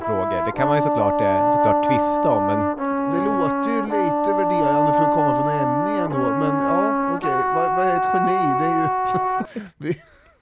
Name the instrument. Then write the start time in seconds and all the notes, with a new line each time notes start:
trombone
0.00 E4
0.55 D4
2.77 C#4
3.88 D4
6.11 C#4
7.22 F#4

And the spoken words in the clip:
frågor. Det kan man ju såklart, eh, såklart tvista om, men Det låter ju lite värderande för att komma från NE ändå. Men ja, okej. Vad, vad är ett geni? Det är ju... vi-